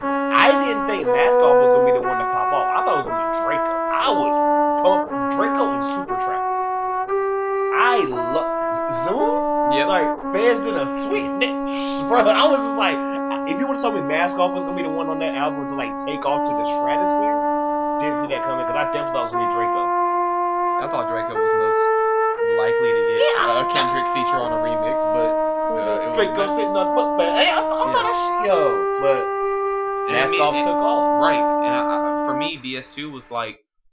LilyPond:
\new Staff \with { instrumentName = "trombone" } { \time 4/4 \tempo 4 = 59 cis'4 b4 fis'4 e'4 | d'4 cis'4 fis'4 g'4 | e'4 d'4 cis'2~ | cis'1 |
d'2 e'4 f'4~ | f'8 e'8 a'4 ais'4 f'4 | dis'2 d'4 dis'8 f'8 | g'2 d'2 | }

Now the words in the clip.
I didn't think Mask Off was gonna be the one to pop off. I thought it was gonna be Draco. I was pumped. Draco and Super Trapper. I love Zoom. Yep. Like Fez did a sweet, bro. I was just like, if you would have told me Mask Off was gonna be the one on that album to like take off to the stratosphere, didn't see that coming because I definitely thought it was gonna be Draco. I thought Draco was most likely to get Yeah. a Kendrick feature on a remix, but Uh, it was Draco Mask- sitting on book bag. Hey, I, th- I Yeah. thought that shit, yo, but And I Mask mean, Off and- took off. right. And I, I, for me, DS2 was like,